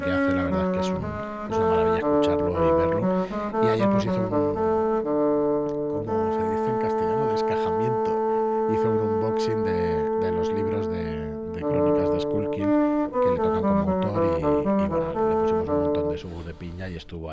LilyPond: \new Staff \with { instrumentName = "bassoon" } { \time 4/4 \tempo 4 = 119 cis'4 fis4 gis4 a4 | d4 e4 fis8 gis8 a8 g8 | fis8 d8 a4 d2 | a1~ |
a1~ | a2. d4~ | d4 d'4 b8 a8 g8 fis8 | e8 d8 g8 e8 a4 d4 | }